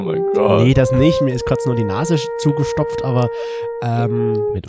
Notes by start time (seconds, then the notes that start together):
0.00 G4
0.71 C5
1.30 A#4
3.94 G#4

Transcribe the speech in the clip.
mein Gott. Nee, das nicht. Mir ist kurz nur die Nase zugestopft, aber ähm, Mit